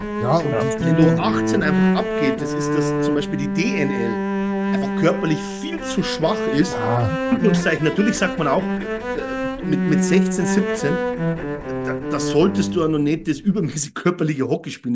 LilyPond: \new Staff \with { instrumentName = "cello" } { \time 4/4 \tempo 4 = 150 gis4 a4 e4 a,4 | fis4 a4 d2 | g1~ | g2~ g8 c'8 b8 a8~ |
a8 b4 c'4 f8 f'8 e'8 | d'8 c'8 b8 g8 a8 b8 c'4 | fis2 g8 a8 b4 | e8 d8 c4 d4 g,4 | }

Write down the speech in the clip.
Ja, und Ja. die, die, Wenn du die, 18 einfach abgeht, das ist das zum Beispiel die DNL, einfach körperlich viel zu schwach ist. ja, natürlich sagt man auch, äh, mit, mit 16, 17, da, da solltest du ja noch nicht das übermäßig körperliche Hockey spielen.